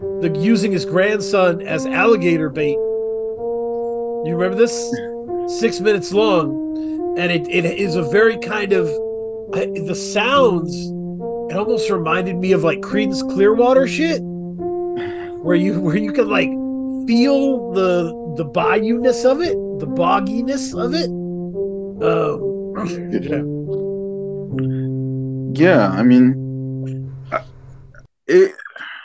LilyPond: \new Staff \with { instrumentName = "tuba" } { \time 4/4 \tempo 4 = 71 g2 c'4 a4 | ais2~ ais16 f'4 dis'8.~ | dis'16 f'4 ais4 a4 g8.~ | g16 f4 ais8 a8 ais8 g8 c'8.~ |
c'16 f4 f'4 d'4 c'8.~ | c'16 ais4.~ ais16 a8 ais8 g8 c'8~ | c'8 f4 g8 a8 g8 f8 d8 | g4 c2. | }